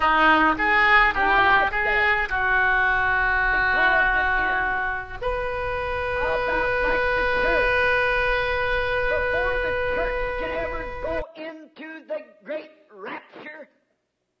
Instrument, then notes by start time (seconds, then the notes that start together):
oboe
0.00 D#4
0.58 G#4
1.14 G4
1.71 G#4
2.29 F#4
5.21 B4